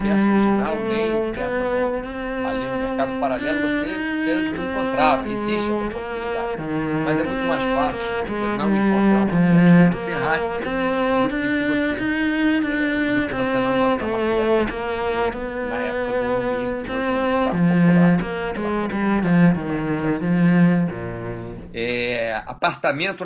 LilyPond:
\new Staff \with { instrumentName = "cello" } { \time 4/4 \tempo 4 = 89 g4 a4 b4 c'4~ | c'4 d'8. dis'4 c'4 gis16~ | gis8. ais4 dis4 c'4 ais16~ | ais16 gis8 g4 f4 ais4 c'16~ |
c'8. d'4 dis'4 d'4 c'16~ | c'8. a4 ais4 b4~ b16~ | b4 c'4 f4 ais8 gis8 | g8 f8 dis4 f4 ais,4 | }